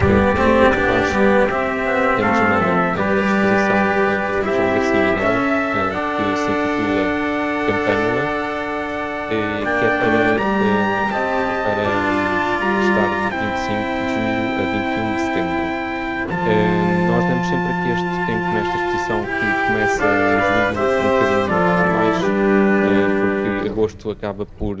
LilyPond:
<<
  \new Staff \with { instrumentName = "trumpet" } { \time 4/4 \tempo 4 = 81 d''2 e''4 f''8 e''8 | d''2 e''2 | fis''1~ | fis''4 g''4 ais''4 a''4~ |
a''4 ais''4 g''2~ | g''2 a''2~ | a''2 g''4 f''4 | e''4 d''4 b'2 | }
  \new Staff \with { instrumentName = "trumpet" } { \time 4/4 g'2. a'4 | b'2 g'4 e''4 | d''1~ | d''2. dis''4 |
d''2 c''2~ | c''1~ | c''2. d''4 | g'4 a'4 g'2 | }
  \new Staff \with { instrumentName = "cello" } { \time 4/4 b8 c'8 d'8 b8 c'2 | g'2 e'4 a'4~ | a'1~ | a'4 d'4 g'2 |
f'2 e'2~ | e'2 f'2~ | f'2 g'4 a'8 b'8 | c''4 f'8 e'8 d'2 | }
  \new Staff \with { instrumentName = "double bass" } { \time 4/4 g8 a8 b8 g8 c'8 b8 a8 f8 | g2 c'4 cis'4 | d'1~ | d'4 ais8 a8 g4 c'4 |
d'4 g4 c'2~ | c'2 f2~ | f4 f'4 e'4 d'4 | c'4 f4 g2 | }
>>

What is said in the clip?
Pedro, do Pedro Vaz, temos uma uh, exposição uh, do João Garcia Miguel, que se intitula Campânula, que é para, para um, estar de 25 de julho a 21 de setembro. nós damos sempre aqui este tempo nesta exposição que começa em julho um bocadinho mais, porque agosto acaba por